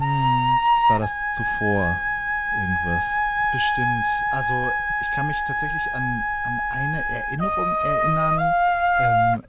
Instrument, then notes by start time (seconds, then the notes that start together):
flute
0.00 A#5
1.01 G#5
7.39 D#5
8.37 F5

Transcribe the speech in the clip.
Hm. war das zuvor irgendwas? Bestimmt. Also ich kann mich tatsächlich an, an eine Erinnerung erinnern, ähm,